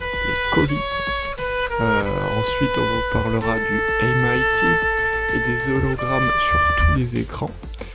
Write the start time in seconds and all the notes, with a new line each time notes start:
0.00 B4
0.68 C#5
1.37 B4
1.69 A#4
2.04 B4
3.40 A4
5.97 D5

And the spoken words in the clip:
les colis euh, ensuite, on vous parlera du MIT et des hologrammes sur tous les écrans,